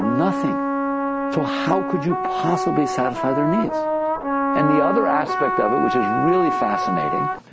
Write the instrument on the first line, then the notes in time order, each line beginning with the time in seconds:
trombone
0.00 C#4
2.08 F#4
3.13 E4
3.67 D#4
4.21 C#4
5.27 F#4